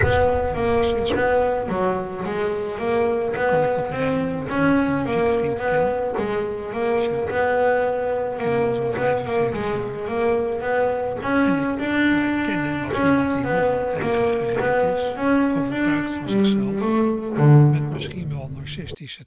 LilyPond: \new Staff \with { instrumentName = "double bass" } { \time 4/4 \tempo 4 = 107 b4 ais4 b4 fis4 | gis4 ais4 b4 c'4 | cis'4 ais4 b4 gis4 | ais4 b2 ais4 |
b8 ais8 gis4 ais4 b4 | cis'4 d'2 cis'4 | b4 ais4 b4 cis'4 | d'4 g4 a4 d4 | }